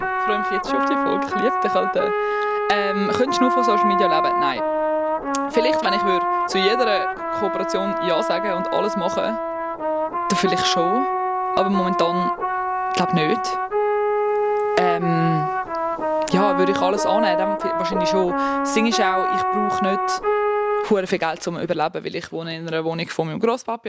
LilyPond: \new Staff \with { instrumentName = "trombone" } { \time 4/4 \tempo 4 = 92 fis'4 cis'4 fis'4 gis'4~ | gis'4 f'2 dis'4 | cis'8 dis'8 f'4 fis'4 e'4~ | e'2. dis'8 f'8 |
fis'2 f'4 fis'4~ | fis'4 gis'2 fis'4 | e'8 dis'8 cis'4 dis'4 e'8 dis'8 | cis'4 fis'2 gis'4 | }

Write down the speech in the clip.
Ich freue mich jetzt schon auf die Folge, ich liebe dich, Alter. Ähm, könntest du nur von Social Media leben? Nein. Vielleicht, wenn ich würde zu jeder Kooperation Ja sagen und alles machen dann vielleicht schon, aber momentan glaube ich nicht. Ähm, ja, würde ich alles annehmen, dann wahrscheinlich schon. Das Ding ist auch, ich brauche nicht hure viel Geld, um zu überleben, weil ich wohne in einer Wohnung von meinem Grosspapi,